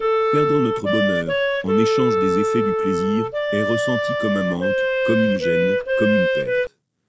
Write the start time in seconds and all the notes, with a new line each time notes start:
0.00 A4
0.84 D5
1.26 C#5
1.66 A4
3.32 D5
4.60 C5
5.40 B4
5.86 C5
6.45 B4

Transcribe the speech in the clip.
Perdre notre bonheur, en échange des effets du plaisir, est ressenti comme un manque, comme une gêne, comme une perte.